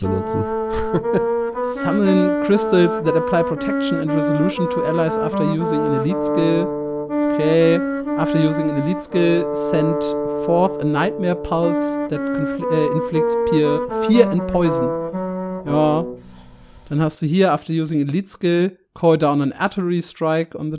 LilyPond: \new Staff \with { instrumentName = "bassoon" } { \time 4/4 \tempo 4 = 119 a2 ais4 b8 cis'8 | d'4 a4 b4 cis'4 | d'4 b4 a8 g8 a4 | d2 d'4 cis'4 |
d'2 d2~ | d2. d'4 | cis'4 b4 ais4 b8 a8 | g8 fis8 e4 fis4 b,4 | }